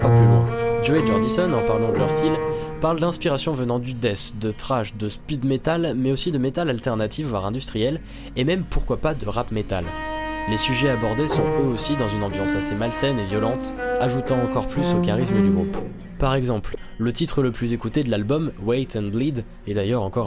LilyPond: \new Staff \with { instrumentName = "double bass" } { \time 4/4 \tempo 4 = 122 ais,4 ais4 a4 ais4 | dis2 ais2~ | ais1~ | ais1~ |
ais1 | dis'2. dis4 | dis'4 d'4 dis'4 c'4 | b4 c'4 f4 g4 | }